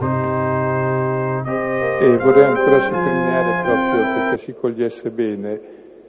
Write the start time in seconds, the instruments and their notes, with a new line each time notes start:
0.00 tuba C3, trombone D#4, horn G4, trumpet C5
1.44 tuba C4, trombone G4, horn C5, trumpet D#5
1.81 tuba A#3
2.19 tuba G#3, trombone C4, trumpet F5
2.55 tuba G3, trumpet G5
2.90 tuba F3, trombone F4, trumpet G#5
3.64 tuba C4, trumpet G5
4.01 trombone E4, horn A#4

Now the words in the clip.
E vorrei ancora sottolineare proprio perché si cogliesse bene